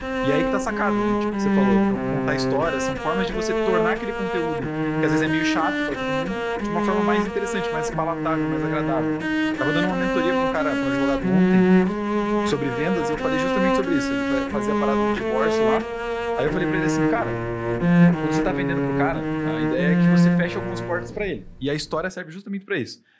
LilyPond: \new Staff \with { instrumentName = "cello" } { \time 4/4 \tempo 4 = 91 c'4 gis4 g4 c4 | c'8 ais8 a4 ais4 dis4 | dis'8 d'8 c'8 ais8 gis4 ais4 | dis2 dis'8 d'8 c'4 |
cis'4 fis4 gis4 ais4 | c'4 cis'4 gis4 a4 | ais4 dis4 ais,4 f8 dis8 | cis4 dis4 f4 ais,4 | }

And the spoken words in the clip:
E é aí que tá sacado, né? Tipo que você falou. Então, contar histórias são formas de você tornar aquele conteúdo, que às vezes é meio chato para todo mundo, de uma forma mais interessante, mais palatável, mais agradável. Tava dando uma mentoria para um cara, para um advogado ontem, sobre vendas, eu falei justamente sobre isso. Ele fa- fazia a parada do divórcio lá. Aí eu falei para ele assim, cara, quando você tá vendendo pro cara, a ideia é que você feche algumas portas para ele. E a história serve justamente para isso,